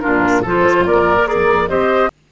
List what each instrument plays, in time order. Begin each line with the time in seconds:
0.00 bassoon A#2, clarinet D4, oboe F4, flute A#4
0.42 bassoon F3, clarinet F4, oboe A4, flute C5
0.85 bassoon A#3, oboe A#4, flute D5
1.18 clarinet A#4
1.27 clarinet G#4, flute A#4, oboe D5
1.68 bassoon C4, clarinet G4, oboe C5, flute D#5